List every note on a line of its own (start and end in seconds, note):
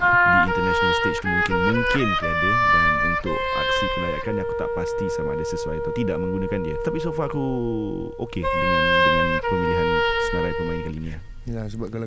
0.00 0.46 F4
0.46 1.21 A#4
1.24 1.49 G#4
1.49 1.73 A#4
1.73 1.98 B4
1.98 2.21 D#5
2.21 3.21 D5
3.25 4.24 C5
4.24 8.42 A#4
8.42 9.41 C5
9.42 10.91 A#4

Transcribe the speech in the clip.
di international stage tu mungkin mungkin tiada dan untuk aksi kelayakan aku tak pasti sama ada sesuai atau tidak menggunakan dia. Tapi so far aku okey dengan dengan pemilihan senarai pemain kali ni lah. Ya sebab kalau